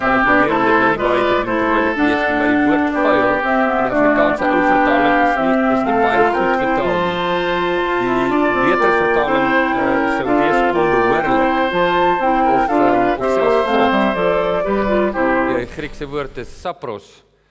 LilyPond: <<
  \new Staff \with { instrumentName = "flute" } { \time 4/4 \tempo 4 = 123 e''8 d''8 c''4 d''4 c''4 | fis''2 d''4 e''4 | d''4 g''4 f''4 e''4 | f''4 g''4 a''2~ |
a''2 g''2~ | g''4 f''4 g''2 | a''4 g''4 f''4 e''4 | f''8 e''8 d''2 c''4 | }
  \new Staff \with { instrumentName = "oboe" } { \time 4/4 g'4 a'4 b'4 a'4~ | a'2 g'2 | fis'4 g'2. | a'4 ais'8 c''2~ c''8~ |
c''4 d''2 c''4 | ais'4 a'4 d''4 c''4~ | c''4. ais'8 a'8 b'8 c''4~ | c''2 b'4 g'4 | }
  \new Staff \with { instrumentName = "clarinet" } { \time 4/4 c'8 d'8 e'4 f'4 e'4 | d'2. c'8 b8 | a4 d'2 c'4~ | c'8 f'4 e'8 f'2~ |
f'2. e'4~ | e'4 f'2 e'4 | f'4 e'4 f'4 g'4 | c'4 a'4 g'8 f'8 e'4 | }
  \new Staff \with { instrumentName = "bassoon" } { \time 4/4 c'8 b8 a4 gis4 a4 | d'2 b4 c'4 | d'4 b2 c'4 | a4 c'4 f2 |
f'8 e'8 d'8 c'8 ais4 c'4 | cis'4 d'8 c'8 ais4 c'4 | f4 c'4 d'4 c'8 ais8 | a8 g8 f4 g4 c4 | }
>>